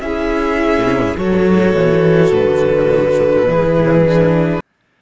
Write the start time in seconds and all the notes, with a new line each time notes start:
0.00 C#4 E4 G#4 E5
1.17 F#3 F#4 A4 C#5
1.73 E3
2.33 D3 B4
3.46 E3 E4 G#4
4.05 D4